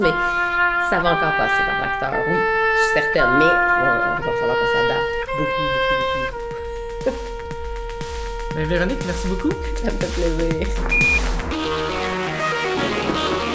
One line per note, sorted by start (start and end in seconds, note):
0.00 1.03 F4
1.03 2.09 G4
2.11 3.17 A4
3.17 4.20 F4
4.20 5.25 A#4
5.27 6.32 C5
6.32 12.11 A#4